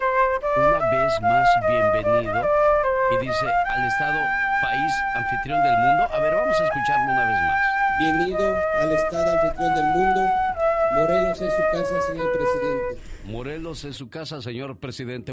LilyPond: \new Staff \with { instrumentName = "flute" } { \time 4/4 \tempo 4 = 148 c''4 d''4 e''4 f''4 | dis''4 d''8 dis''16 f''16 d''4 c''4 | dis''8 f''8 g''2.~ | g''4. f''4. dis''4~ |
dis''8 gis''4 g''2~ g''8~ | g''8 dis''2 e''4 fis''8~ | fis''2 e''2 | dis''4 cis''4 b'2 | }